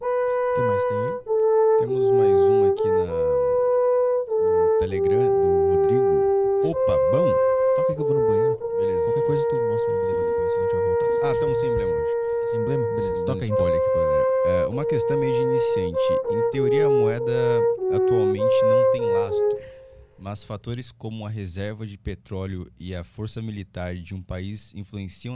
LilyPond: \new Staff \with { instrumentName = "horn" } { \time 4/4 \tempo 4 = 98 b'2 a'4 g'4~ | g'8 a'8 b'2 a'4 | g'2. c''4~ | c''4 a'4 ais'2~ |
ais'1~ | ais'2 c''2 | ais'2 c''8 ais'8 gis'4 | ais'4 fis'4 c''4 ais'8 gis'8 | }